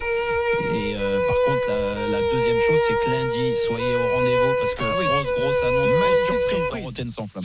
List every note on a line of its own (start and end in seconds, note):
0.00 0.96 A#4
0.97 1.94 B4
1.94 3.77 A#4
3.77 4.75 B4
4.78 5.24 C#5
5.24 6.71 B4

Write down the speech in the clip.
Et euh, par contre, la, la deuxième chose, c'est que lundi, soyez au rendez-vous parce que Ah oui. grosse, grosse annonce, grosse surprise, surprise. dans Rotten sans flamme.